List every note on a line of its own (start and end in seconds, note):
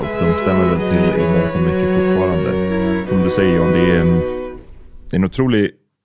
0.00 0.75 G#3
0.00 0.40 G#4
0.00 2.29 B4
0.00 0.78 E5
0.40 0.75 F#4
0.75 1.13 F#3
0.75 1.51 G#4
0.75 1.16 D#5
1.16 1.53 E3
1.16 3.06 C#5
1.53 2.29 F#3
1.53 2.69 F#4
2.30 3.04 F#2
2.30 3.06 A#4
2.69 3.05 E4
3.04 4.56 B2
3.04 4.57 D#4
3.04 4.58 F#4
3.04 4.58 B4